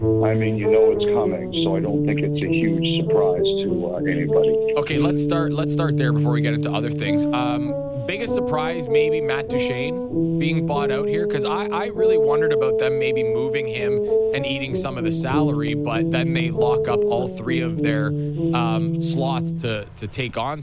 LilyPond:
\new Staff \with { instrumentName = "tuba" } { \time 4/4 \tempo 4 = 98 a,4 a8 gis8 fis8 e8 d4 | e4 a8 g8 fis8 d8 a4 | d2.~ d8 d'8~ | d'8 cis'4 b4 a4 b8~ |
b8 e4 gis2 a8~ | a2~ a8 gis8 a8 cis'8 | fis8 e8 d4 e4 a8 gis8 | fis8 e8 d4 e2 | }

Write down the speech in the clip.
I mean, you know it's coming, so I don't think it's a huge surprise to uh, anybody. Okay, let's start. Let's start there before we get into other things. Um, biggest surprise, maybe Matt Duchene being bought out here because I, I really wondered about them maybe moving him and eating some of the salary, but then they lock up all three of their um, slots to to take on